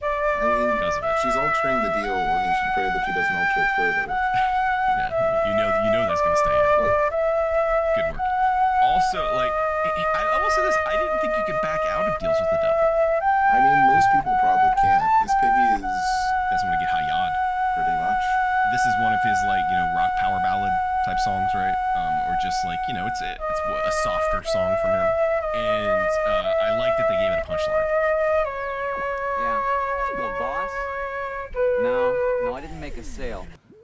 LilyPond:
\new Staff \with { instrumentName = "flute" } { \time 4/4 \tempo 4 = 59 d''4 e''4 fis''4 g''4 | fis''4 e''4 d''4 e''4 | fis''4 dis''2. | e''4 g''4 fis''8 g''16 a''16 g''8 fis''8~ |
fis''1~ | fis''2. dis''4 | e''4 dis''4 e''4 dis''4 | cis''2. b'4 | }